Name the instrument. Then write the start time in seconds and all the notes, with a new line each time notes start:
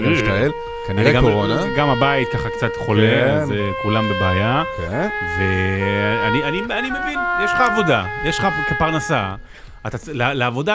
oboe
0.00 C5
0.46 A#4
3.57 C5
4.91 G#4
5.79 A#4
6.69 G#4
6.88 F#4
7.13 F4
8.02 G#4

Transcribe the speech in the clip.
גם משתעל. כנראה גם- קורונה. גם הבית ככה קצת חולה, כן. אז אה, כולם בבעיה. כן. ואני אני, אני מבין, יש לך עבודה, יש לך כפרנסה, אתה, לעבודה